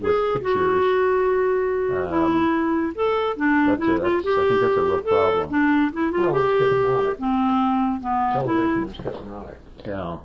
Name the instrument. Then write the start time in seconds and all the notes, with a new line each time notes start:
clarinet
0.00 G#4
0.41 F#4
2.08 E4
2.94 A4
3.36 D4
3.77 E4
4.01 F4
4.23 G4
5.03 A4
5.49 D4
5.92 E4
6.11 F4
6.32 G4
7.18 C4
8.00 B3
8.44 E4